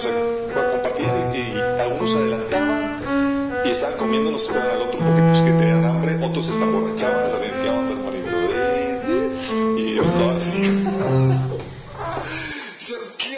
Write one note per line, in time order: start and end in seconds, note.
0.00 0.50 A#3
0.51 1.01 B3
1.02 1.52 B2
1.52 1.99 B3
1.99 2.49 A3
2.52 3.02 D4
3.03 3.49 C#4
3.49 3.98 B3
3.98 4.48 A3
4.51 5.00 B3
5.00 6.50 E3
6.50 7.00 A3
7.03 7.49 B3
7.49 8.24 C4
8.25 8.50 F4
8.51 9.01 B3
9.01 9.48 C4
9.48 9.98 A3
10.02 10.51 F3
10.51 11.01 G3
11.02 11.52 C3